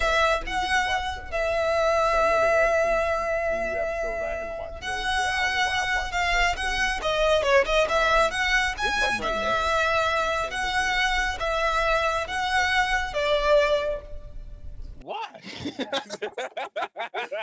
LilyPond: \new Staff \with { instrumentName = "violin" } { \time 4/4 \tempo 4 = 137 e''4 fis''2 e''4~ | e''1~ | e''2. fis''4~ | fis''2 f''4 fis''4 |
dis''4 cis''8 dis''8 e''4 fis''4 | gis''4 e''2. | fis''2 e''2 | fis''2 d''2 | }